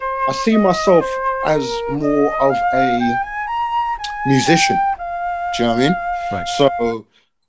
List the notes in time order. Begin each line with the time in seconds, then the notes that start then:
0.00 C5
0.50 D#5
1.00 C5
1.47 A#4
2.00 D#5
2.49 F5
2.99 G5
3.23 G#5
3.47 A#5
3.98 G#5
4.46 G5
4.98 F5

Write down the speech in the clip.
I see myself as more of a musician. Do you know what I mean? Right. So,